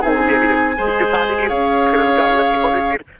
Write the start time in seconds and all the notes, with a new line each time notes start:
0.00 C4 D#4 G#4 G#5
0.77 G#3 G#4 C5
1.48 C#4 C#5 F5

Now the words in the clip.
olmayabilir. İktisadi bir kırılganlık, ekonomik bir